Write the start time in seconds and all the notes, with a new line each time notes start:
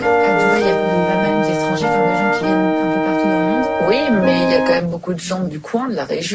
0.00 A#3 D4 A#4 F5
0.32 G#3
0.60 G3 D#4 G5
0.91 F3
1.21 D#3
1.80 A#3 D4 F5
2.40 D#4 G5
3.61 C#4
4.20 C4 C5 G#5